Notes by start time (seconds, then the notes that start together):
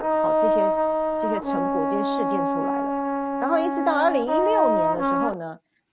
0.00 D#4
1.42 C#4
4.27 D#4
4.97 C#4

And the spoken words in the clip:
哦，这些这些成果这些事件出来了。然后一直到二零一六年的时候呢，